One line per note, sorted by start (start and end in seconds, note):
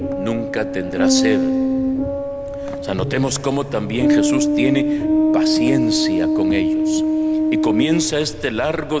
0.00 0.96 C#4
0.96 1.96 C4
1.97 2.97 C#4
2.98 3.98 C#3
3.99 4.99 D4
5.00 8.00 D#4